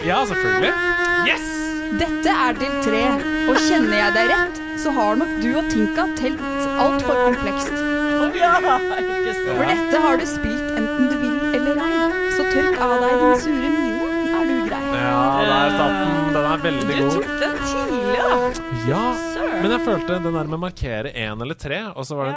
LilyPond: \new Staff \with { instrumentName = "cello" } { \time 4/4 \tempo 4 = 94 gis'8 fis'8 f'4 dis'2 | cis'4 dis'4 f'4 dis'4~ | dis'2 cis'4 b8 cis'8 | d'4 fis'2 e'4 |
d'2~ d'8 e'8 fis'4 | b4 e'2 cis'4 | d'2 cis'4 d'8 cis'8 | b4 e'2. | }